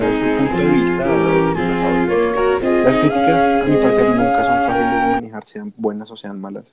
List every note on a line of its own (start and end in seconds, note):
0.00 0.51 G#3
0.00 1.04 C4
0.00 0.51 D#4
0.00 1.03 G#4
0.51 1.03 F3
0.51 1.04 F4
1.03 1.55 E3
1.03 1.56 C#4
1.03 1.55 G4
1.03 1.54 A#4
1.54 2.07 F3
1.54 2.08 C4
1.54 2.33 F4
1.54 2.06 G#4
2.07 2.59 A#3
2.07 2.34 A#3
2.07 2.60 C#5
2.34 2.60 F#4
2.34 2.61 A#4
2.60 3.11 C4
2.60 2.86 F4
2.60 4.68 G#4
2.60 3.10 D#5
2.86 3.10 D#4
3.10 3.63 C#4
3.10 3.62 F5
3.65 4.15 G#3
3.65 4.17 C4
3.65 4.17 D#5
4.15 5.20 C#4
4.15 4.71 C#4
4.15 4.68 F5
4.68 5.20 A#3
4.68 5.20 A#4
4.68 5.20 G5